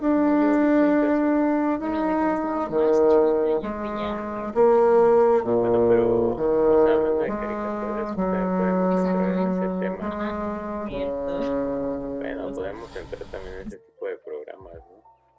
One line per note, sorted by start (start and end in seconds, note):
0.00 1.79 D4
1.79 2.69 D#4
2.69 3.60 D#3
3.62 4.53 G#3
4.54 5.43 A#3
5.43 6.34 A#2
6.36 7.27 D#3
7.27 8.16 G#3
8.16 9.98 F#3
10.00 10.89 G#3
10.89 12.71 C#3